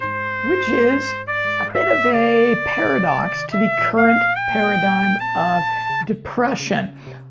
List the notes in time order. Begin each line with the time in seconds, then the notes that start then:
0.00 C5
1.26 D5
1.74 E5
2.12 D5
3.51 E5
3.96 F5
4.35 G5
5.20 A5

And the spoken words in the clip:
which is a bit of a paradox to the current paradigm of depression.